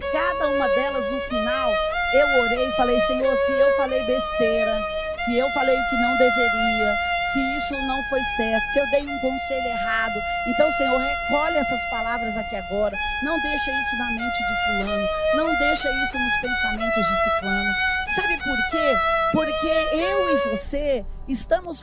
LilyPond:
\new Staff \with { instrumentName = "violin" } { \time 4/4 \tempo 4 = 93 cis''2 dis''4 f''4 | dis''4 cis''4 dis''2 | f''1 | gis''2 f''2~ |
f''1 | gis''2 f''4 dis''4 | f''8 fis''8 gis''8 fis''8 e''4 fis''4 | gis''8 fis''8 e''4 dis''4 cis''4 | }